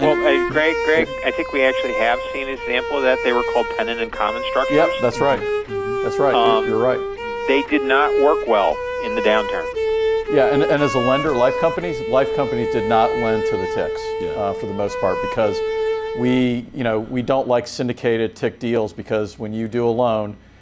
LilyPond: \new Staff \with { instrumentName = "violin" } { \time 4/4 \tempo 4 = 117 f'4 ais'4 c''2~ | c''4 ais'2. | c''2 ais'8 gis'8 g'4~ | g'2 ais'4 gis'4~ |
gis'8 ais'8 b'2 a'4 | gis'4 cis''4 b'4 a'4~ | a'1~ | a'4 b'4 a'2 | }